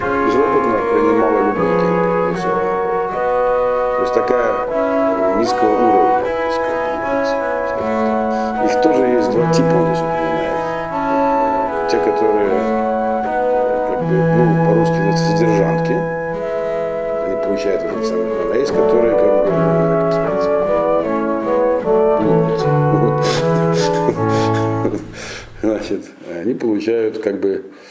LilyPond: <<
  \new Staff \with { instrumentName = "flute" } { \time 4/4 \tempo 4 = 77 cis''1 | dis''2 e''4 fis''4 | gis''2 fis''2 | gis''2 a''4 gis''4 |
fis''2 gis''2~ | gis''4 e''2 cis''4 | d''4 e''4 d''4 cis''4 | d''8 cis''8 b'2 a'4 | }
  \new Staff \with { instrumentName = "horn" } { \time 4/4 gis'4 ais'4 b'4 ais'4 | b'2~ b'8 ais'8 b'4~ | b'4 cis''2 b'4~ | b'2 cis''4 gis'4 |
cis''4 b'2.~ | b'2. a'4~ | a'4 gis'4 a'8 e'4. | a'2 gis'4 e'4 | }
  \new Staff \with { instrumentName = "trombone" } { \time 4/4 f'4. fis'8 gis'4 fis'4~ | fis'2 e'4 fis'4 | e'2. dis'4 | e'1~ |
e'4 dis'4 e'2~ | e'1 | a8 b8 cis'4. b8 cis'8 b8 | a4 fis'4 e'8 d'8 cis'4 | }
  \new Staff \with { instrumentName = "double bass" } { \time 4/4 cis'8 c'8 ais4 f4 fis4 | b2 cis'4 dis'4 | e'8 dis'8 cis'8 b8 a4 b4 | e4 e'8 dis'8 cis'4 b4 |
a4 b4 e2~ | e4 gis2 a8 gis8 | fis4 e4 fis8 gis8 a8 gis8 | fis8 e8 d4 e4 a,4 | }
>>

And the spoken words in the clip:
безропотно принимала любые деньги, ей все равно было. То есть такая низкого уровня, так сказать, блудница, скажем так. Их тоже есть два типа, он здесь упоминает. Э, те, которые, э, как бы, ну, по-русски называются содержанки, они получают этот самый а есть, которые, как бы, ну, не знаю, как сказать, блудницы. Вот. Значит, они получают, как бы,